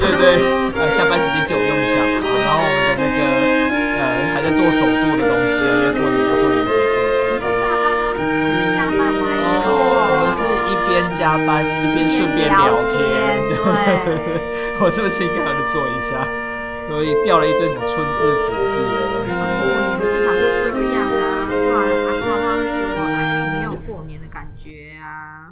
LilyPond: <<
  \new Staff \with { instrumentName = "oboe" } { \time 4/4 \tempo 4 = 81 dis''4 f''8 g''8 gis''4 ais''4 | gis''2 g''4 f''4 | dis''2 d''4 g''4 | dis''4 f''4 d''4 g''4~ |
g''4 f''4 dis''4 d''4~ | d''2. c''4 | d''4 dis''4 f''4 c''4 | dis''4 f''2 g''4 | }
  \new Staff \with { instrumentName = "violin" } { \time 4/4 g'4 ais'4 c''4 dis''8 cis''8 | c''4 ais'2~ ais'8 gis'8 | g'4 c''4 ais'2~ | ais'4 c''4 ais'2~ |
ais'4 c''2 ais'4~ | ais'2. c''4 | ais'2. gis'4 | g'4 c''4 ais'2 | }
  \new Staff \with { instrumentName = "cello" } { \time 4/4 c'4 cis'4 dis'4 g'8 f'8 | dis'4 f'4 dis'4 d'4 | dis'4 f'2 dis'4~ | dis'8 d'8 c'4 f'4 dis'4~ |
dis'8 d'8 c'4 f'2~ | f'1~ | f'4 ais4 c'4 f'4 | dis'2 d'4 ais4 | }
  \new Staff \with { instrumentName = "tuba" } { \time 4/4 c'4 ais4 gis4 g4 | c'4 d'4 dis'4 ais4 | c'8 ais8 a4 ais4 dis8 f8 | g4 a4 ais4 dis4 |
dis'4 a2 ais4~ | ais2. a4 | ais8 a8 g4 f8 g8 gis8 ais8 | c'8 ais8 gis4 ais4 dis4 | }
>>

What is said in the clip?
对对对，呃， 下班时间借我用一下嘛啊。然后我们的那个呃还在做手做的东西哦，因为过年要做年节布置。我没有下班啊，我还在加班，我还在做。哦，我们是一边加班一边顺便聊天。对我是不是应该要做一下？所以掉了一堆什么春字福字的东西。啊，过年市场就这样啊，不然阿公阿妈会说，哎，没有过年的感觉啊。